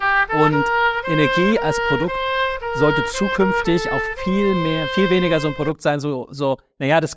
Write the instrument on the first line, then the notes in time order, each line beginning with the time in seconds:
oboe
0.00 G4
0.29 A4
0.51 A#4
1.03 C5
1.55 A#4
2.07 C5
2.61 A#4
3.13 C5
3.38 A#4
3.64 A4
4.16 C5